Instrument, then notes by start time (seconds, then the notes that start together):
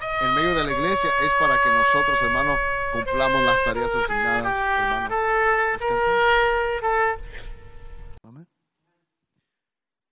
oboe
0.00 D#5
0.68 C#5
3.06 C5
3.74 A#4
4.08 G#4
4.43 G4
5.09 A4
5.80 A#4
6.82 A4